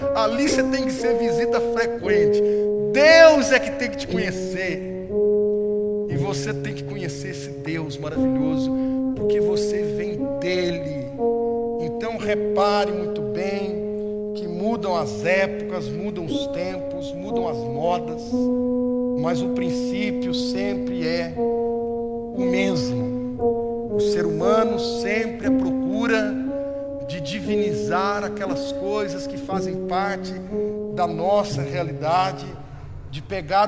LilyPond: \new Staff \with { instrumentName = "tuba" } { \time 4/4 \tempo 4 = 59 cis'8 c'8 ais4 gis4 cis'4 | fis4 gis4 cis2 | c'4 gis4 cis'4 ais4 | gis1 |
cis'4 ais4 b2~ | b4 ais4 b4 ais8 gis8 | ais4 c'4 cis'4 gis4 | cis'4 fis4 gis4 cis4 | }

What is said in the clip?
ali você tem que ser visita frequente. Deus é que tem que te conhecer. E você tem que conhecer esse Deus maravilhoso, porque você vem dele. Então repare muito bem que mudam as épocas, mudam os tempos, mudam as modas, mas o princípio sempre é o mesmo. O ser humano sempre à procura de divinizar aquelas coisas que fazem parte da nossa realidade de pegar